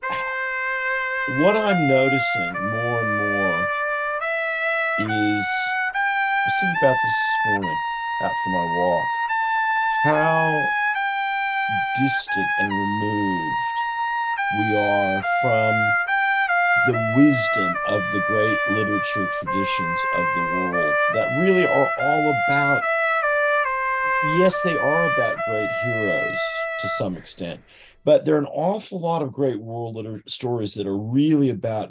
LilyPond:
\new Staff \with { instrumentName = "trumpet" } { \time 4/4 \tempo 4 = 71 c''2 f''4 d''4~ | d''4 e''4 fis''4 g''4 | a''4 ais''2 a''4 | gis''4 g''4. gis''8 ais''4~ |
ais''4 g''4 f''4 g''8 f''8 | e''4 d''2 c''4~ | c''8 d''8 e''4 f''4 e''8 d''8 | c''4 d''4 e''2 | }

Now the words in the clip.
what i'm noticing more and more is i was thinking about this this morning out for my walk how distant and removed we are from the wisdom of the great literature traditions of the world that really are all about yes they are about great heroes to some extent but there are an awful lot of great world literature stories that are really about